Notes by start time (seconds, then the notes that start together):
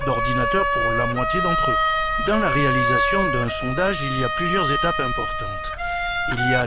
0.00 C#5
1.15 D#5
2.31 C#5
3.47 D#5
5.77 F5
6.36 F#5